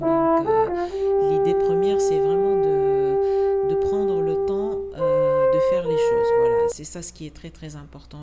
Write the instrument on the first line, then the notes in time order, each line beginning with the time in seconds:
horn
0.01 E4
0.44 A4
0.67 F4
0.89 G4
4.97 C5
5.84 A#4